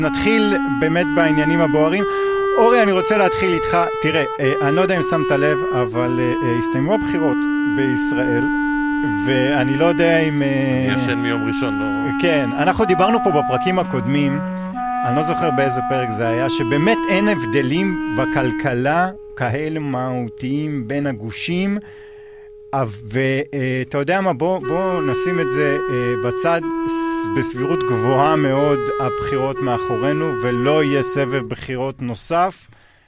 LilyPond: \new Staff \with { instrumentName = "clarinet" } { \time 4/4 \tempo 4 = 61 cis'4 d'4 g'4 a'4~ | a'8 g'8 fis'4 e'4 d'4~ | d'2. cis'4~ | cis'4 b4 fis4 b4~ |
b8 e'4. dis'4 gis'4~ | gis'1~ | gis'4 fis'2 e'4 | fis'4 gis'4 fis'2 | }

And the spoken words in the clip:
נתחיל באמת בעניינים הבוערים. אורי, אני רוצה להתחיל איתך. תראה, אני לא יודע אם שמת לב, אבל הסתיימו הבחירות בישראל. ואני לא יודע אם... אני ישן מיום ראשון, לא... כן, אנחנו דיברנו פה בפרקים הקודמים אני לא זוכר באיזה פרק זה היה, שבאמת אין הבדלים בכלכלה כאלה מהותיים בין הגושים. ואתה יודע מה, בוא, בוא נשים את זה בצד, בסבירות גבוהה מאוד הבחירות מאחורינו, ולא יהיה סבב בחירות נוסף.